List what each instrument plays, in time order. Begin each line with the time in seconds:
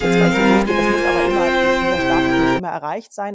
0.00 cello F3, viola C4, violin G#4 F5
0.31 cello G3, violin A#4
0.65 cello G#3, viola F4, violin C5 G#5
0.98 cello A#3
1.29 cello C4, violin G5
1.96 cello C3, viola E4
2.29 violin A#4